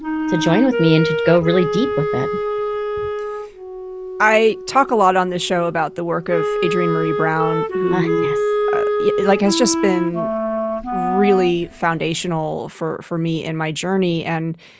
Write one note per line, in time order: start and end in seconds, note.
0.00 0.69 D#4
0.69 1.39 A#4
1.41 3.49 G#4
3.49 6.28 F#4
6.28 7.33 G#4
7.35 7.69 A4
7.69 8.04 F#4
8.04 9.43 G#4
9.43 10.12 E4
10.12 10.81 A3
10.83 11.52 B3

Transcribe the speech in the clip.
to join with me and to go really deep with it. I talk a lot on this show about the work of Adrienne Maree Brown, who uh, yes. uh, like has just been really foundational for for me in my journey and